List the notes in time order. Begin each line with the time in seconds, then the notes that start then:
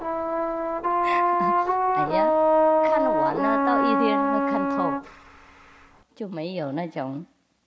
0.00 E4
0.83 F4
1.66 F#4
2.08 D#4
3.36 C#4